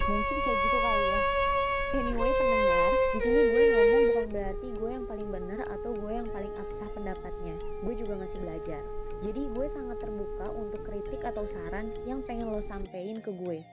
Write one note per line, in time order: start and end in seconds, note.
0.00 2.13 C#5
2.18 3.19 C5
3.19 4.25 A#4
4.25 12.82 G#4